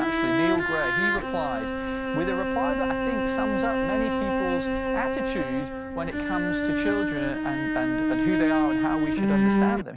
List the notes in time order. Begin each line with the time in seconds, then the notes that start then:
0.00 E4
0.59 F4
1.21 C4
6.11 D4
7.33 D#4
9.16 G3